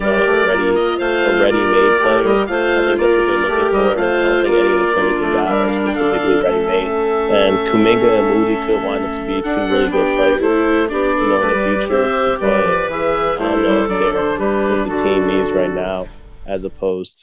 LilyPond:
<<
  \new Staff \with { instrumentName = "oboe" } { \time 4/4 \tempo 4 = 121 d''4. dis''8 f''4 d''4~ | d''8 dis''8 f''4 d''4. dis''8 | f''4 d''2 e''8 f''16 g''16 | f''4 e''2.~ |
e''2. fis''4 | g''4 c''4 d''2 | e''4 d''4 e''4 c''4 | d''8 c''8 b'4 a'2 | }
  \new Staff \with { instrumentName = "clarinet" } { \time 4/4 ais'2 c''4 ais'4~ | ais'4 c''4 ais'2 | c''4 ais'4 f'4 ais'4 | a'1~ |
a'1 | g'4 a'4 g'8 a'8 b'4 | c''4 b'2 a'4~ | a'4 g'4 fis'2 | }
  \new Staff \with { instrumentName = "viola" } { \time 4/4 g'4 f'2. | g'4 f'2 g'4 | f'2 d'2~ | d'4 cis'2.~ |
cis'2. d'4~ | d'4 e'4 d'4 g'4~ | g'2 gis'4 e'4 | d'1 | }
  \new Staff \with { instrumentName = "bassoon" } { \time 4/4 g8 a8 ais4 a4 ais4 | a8 g8 a4 ais4 a8 g8 | a4 ais4. a8 g4 | d4 a2.~ |
a2. d'8 c'8 | b4 a4 b4 a16 g8. | c'4 g8 f8 e4 a8 g8 | fis8 d8 g4 d2 | }
>>